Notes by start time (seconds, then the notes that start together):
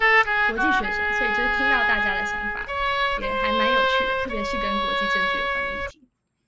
0.00 A4
0.25 G#4
0.56 F#4
0.82 G#4
2.67 C#5
3.21 C5
4.28 C#5